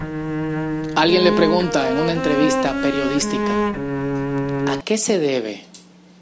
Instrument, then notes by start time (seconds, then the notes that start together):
cello
0.00 D#3
1.06 G#3
1.62 A#3
2.15 C4
2.68 C#4
3.20 G#3
3.75 C#3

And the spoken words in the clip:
alguien le pregunta en una entrevista periodística, ¿a qué se debe